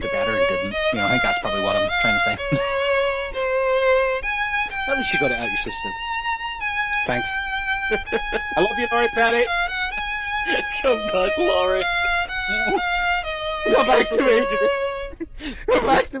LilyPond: \new Staff \with { instrumentName = "violin" } { \time 4/4 \tempo 4 = 127 cis''4. dis''8 f''4 dis''4 | f''4 cis''2 c''4~ | c''4 gis''4 g''4. gis''8 | ais''2 gis''4 g''4~ |
g''4 gis''2. | f''8 fis''8 gis''2 dis''4~ | dis''4 f''4 fis''4 f''4 | dis''2 cis''2 | }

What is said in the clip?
to better and didn't. You know, I think that's probably what I'm trying to say. At least you got it out your system. Thanks. I love you, Lori Petty. Come back, Lori. Come back to me. Come back to